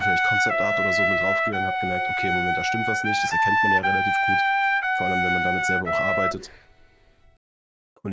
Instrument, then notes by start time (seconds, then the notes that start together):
trumpet
0.00 F#5
0.49 E5
1.52 F#5
3.04 G5
3.30 A5
3.83 G5
4.82 F#5
5.85 E5